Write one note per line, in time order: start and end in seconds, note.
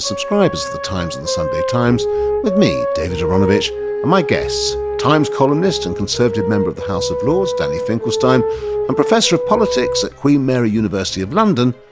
0.02 1.24 C#5
1.24 1.85 C5
1.87 2.44 G#4
2.44 3.05 C#5
3.08 3.64 A#4
3.64 6.09 G#4
6.12 6.73 A#4
6.76 7.98 B4
7.98 8.58 A4
8.58 8.89 G#4
8.89 9.19 A4
9.22 10.10 B4